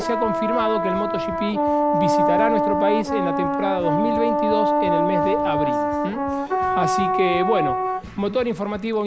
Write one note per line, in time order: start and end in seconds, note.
0.00 1.53 E4
1.53 3.04 D4
3.04 3.81 C#4
3.81 6.12 D4
6.14 6.49 C#4
6.49 8.03 F#4